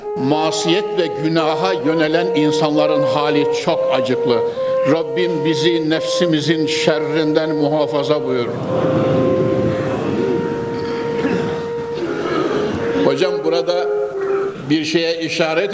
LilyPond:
\new Staff \with { instrumentName = "horn" } { \time 4/4 \tempo 4 = 132 gis'2. ais'4 | b'8 ais'4. c''4 ais'4 | c''4 ais'4 c''4 ais'4~ | ais'4 c''4 ais'2~ |
ais'2. c''4~ | c''2 ais'2~ | ais'2~ ais'8 gis'8 fis'8 gis'8 | ais'4 gis'8 g'8 gis'4 g'4 | }